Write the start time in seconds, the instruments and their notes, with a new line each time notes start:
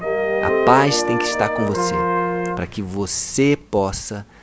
0.00 tuba G3, trombone A#3, horn G4, trumpet D#5
0.45 tuba A3, trombone C4
0.86 tuba A#3, trombone D4, horn F4, trumpet D5
1.30 trombone D#4, horn A#4
1.73 tuba F3, trombone F4, trumpet C5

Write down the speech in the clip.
A paz tem que estar com você, para que você possa